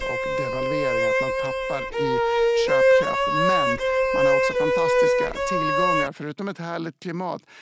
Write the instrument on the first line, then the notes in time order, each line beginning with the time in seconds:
violin
0.00 C5
1.92 A#4
2.67 C5
3.02 C#5
3.78 C5
4.53 B4
5.35 C#5